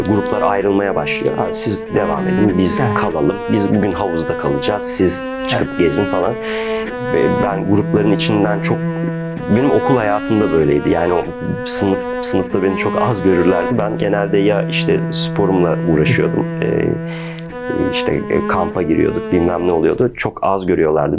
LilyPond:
\new Staff \with { instrumentName = "cello" } { \time 4/4 \tempo 4 = 96 b4 a2 gis8 fis8 | gis4 ais4 b2 | c'4 cis'4 a4 b4 | e2. b4 |
cis'4 ais4 b2 | gis4 b4 e2~ | e1 | b4 gis4 a2 | }